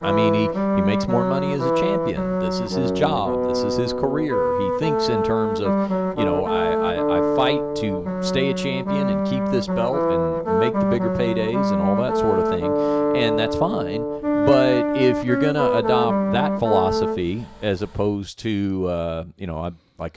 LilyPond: \new Staff \with { instrumentName = "bassoon" } { \time 4/4 \tempo 4 = 112 e4 g4 fis4 e4 | fis4 fis,4 b,2 | b4 a4. g8 fis8 d8 | a4 d2 fis4~ |
fis8 g4. fis8 e4 a8 | g8 fis4 g4 a4 d8~ | d2~ d8 d'4.~ | d'8 cis'8 b8 a8 g4 a4 | }